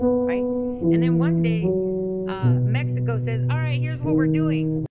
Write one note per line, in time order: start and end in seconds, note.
0.00 0.81 B3
0.81 1.62 E3
1.62 2.42 F#3
2.42 4.04 B2
4.04 4.85 D#3